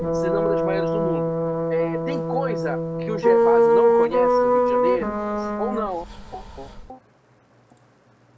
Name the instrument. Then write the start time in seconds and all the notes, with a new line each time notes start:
bassoon
0.00 E3
3.22 A#3
4.10 B3
5.00 G#3